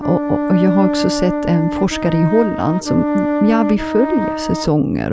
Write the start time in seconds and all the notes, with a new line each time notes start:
0.00 D4
1.89 D#4
2.84 D4
3.76 D#4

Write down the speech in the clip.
och, och, och, jag har också sett en forskare i Holland som, ja vi följer säsonger